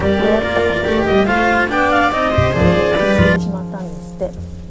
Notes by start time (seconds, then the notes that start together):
0.00 G3 G4 A#4 D5
0.23 A3
0.41 A#3 F4
0.84 A3 G4
1.05 G3 D#5
1.25 A3 F4 C5 F5
1.68 B3 D4 D5 G5
1.90 F5
2.11 C4 D#4 D#5
2.30 G4 C5
2.52 F3 G#4 D5
2.93 G3 G4 B4
3.18 F4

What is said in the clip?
弱った子猫を見つけてしまったんですって